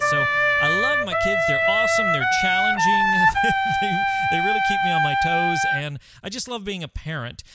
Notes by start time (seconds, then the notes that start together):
0.00 D5
1.11 E5
2.20 F#5
2.76 A5
3.34 G5